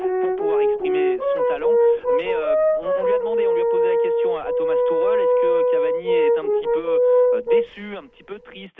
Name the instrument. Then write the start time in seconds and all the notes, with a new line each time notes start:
horn
0.00 F#4
0.39 G#4
0.80 F#4
1.19 C#5
1.37 B4
1.61 A#4
2.03 B4
2.26 A#4
2.42 D#5
2.83 C#5
3.01 B4
3.20 A#4
4.43 B4
6.04 A#4
6.42 G#4
6.63 A#4
6.84 B4
7.47 A#4